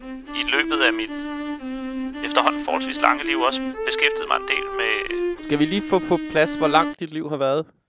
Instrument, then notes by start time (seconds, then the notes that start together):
viola
0.00 C4
0.26 D4
0.54 E4
1.07 D4
1.59 C4
2.13 D4
2.68 C4
2.93 D4
3.22 E4
3.48 C4
3.73 A4
4.29 G4
5.08 F4
5.38 D#4
6.42 D4